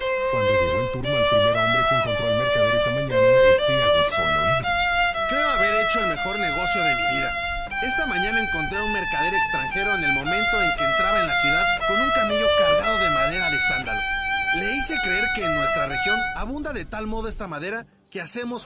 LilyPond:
\new Staff \with { instrumentName = "violin" } { \time 4/4 \tempo 4 = 117 c''2 d''4 e''4 | d''2 c''4 d''4 | e''4 f''4 e''2 | f''2. g''4~ |
g''4 a''2 g''4 | f''4 e''4 f''4 e''4 | d''4 e''4 fis''4 g''4~ | g''4 fis''4 e''4 fis''4 | }